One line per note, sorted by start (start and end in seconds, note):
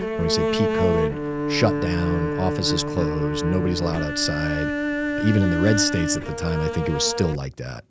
0.00 1.10 A3
1.10 3.93 D3
3.95 6.22 D4
6.22 7.35 A#3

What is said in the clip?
when we say peak COVID, shut down, offices closed, nobody's allowed outside. Even in the red states at the time, I think it was still like that.